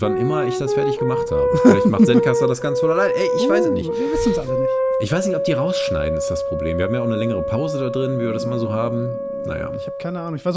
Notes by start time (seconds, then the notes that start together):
0.01 F#4
0.64 G#4
0.96 A#4
1.27 B4
1.93 A#4
2.57 B4
3.84 A#4
4.45 C5
5.07 C#5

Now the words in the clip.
wann immer ich das fertig gemacht habe. Vielleicht macht Zencaster das ganz voll allein. Ey, ich uh, weiß es nicht. Wir wissen es alle nicht. Ich weiß nicht, ob die rausschneiden, ist das Problem. Wir haben ja auch eine längere Pause da drin, wie wir das immer so haben. Naja. Ich habe keine Ahnung. Ich weiß